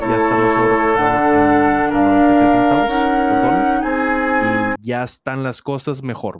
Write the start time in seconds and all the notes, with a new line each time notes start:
0.00 A3 E4 A4 C#5
0.95 D3 D4 F#5
1.89 D4 A#4 F5
2.86 C#4 D#4 F#5
3.81 C4 G#4 G#5